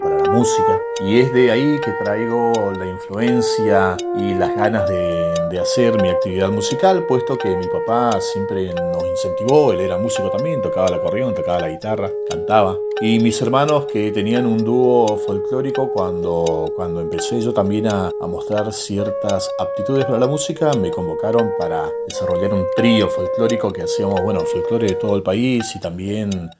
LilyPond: \new Staff \with { instrumentName = "horn" } { \time 4/4 \tempo 4 = 76 g'8 a'8 ais'2. | a'4 f'4 d''4 c''4 | ais'2. c''4~ | c''2. gis'4~ |
gis'1~ | gis'1 | cis''2 ais'2 | c''2 ais'2 | }